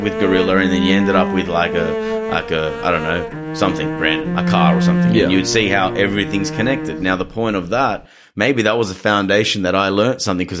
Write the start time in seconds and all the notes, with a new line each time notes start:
0.00 A3
0.52 G3
1.45 A3
2.37 A#3
3.32 D#3
4.24 F3
5.19 A#2
6.11 D#3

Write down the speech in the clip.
with gorilla and then you ended up with like a, like a, I don't know, something random, a car or something. Yeah. And you'd see how everything's connected. Now, the point of that, maybe that was a foundation that I learned something because